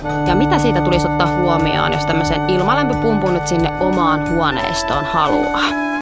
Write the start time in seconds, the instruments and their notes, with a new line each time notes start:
0.00 tuba D3, trombone D4, horn A4, trumpet F#5
3.77 tuba D4
4.50 tuba C#4, trombone E4, trumpet A5
5.23 trombone D4, tuba D4, trumpet F#5
5.65 trombone E4, trumpet G#5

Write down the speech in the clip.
ja mitä siitä tulisi ottaa huomioon, jos tämmöisen ilmalämpöpumpun nyt sinne omaan huoneistoon haluaa.